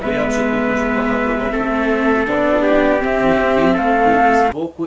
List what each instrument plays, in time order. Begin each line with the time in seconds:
0.00 cello G#3, viola B3, trumpet B4, flute E5
1.50 cello A3, viola C4, trumpet A4
2.27 cello B3, viola D4, flute D5
2.62 trumpet G4
2.98 viola C4, cello C4, flute E5
3.73 cello A3, trumpet A4, flute F5